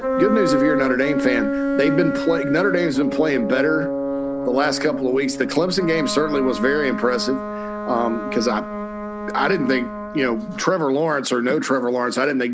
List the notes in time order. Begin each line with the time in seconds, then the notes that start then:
0.00 C4
0.99 C#4
2.92 C#3
5.77 G#3